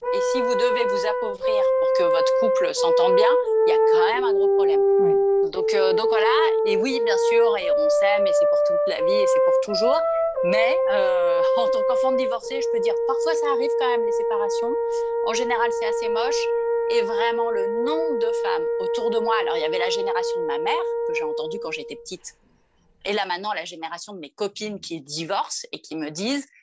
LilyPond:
\new Staff \with { instrumentName = "horn" } { \time 4/4 \tempo 4 = 87 b'2 c''2 | b'4 a'4 g'2 | a'2 ais'4 d''4~ | d''4 c''4 e''4 c''4~ |
c''2 ais'2~ | ais'1~ | ais'1~ | ais'1 | }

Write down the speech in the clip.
Et si vous devez vous appauvrir pour que votre couple s'entende bien, il y a quand même un gros problème. Donc, euh, donc voilà. Et oui, bien sûr, et on s'aime et c'est pour toute la vie et c'est pour toujours. Mais euh, en tant qu'enfant de divorcé, je peux dire parfois ça arrive quand même les séparations. En général, c'est assez moche. Et vraiment, le nombre de femmes autour de moi. Alors, il y avait la génération de ma mère que j'ai entendue quand j'étais petite. Et là maintenant, la génération de mes copines qui divorcent et qui me disent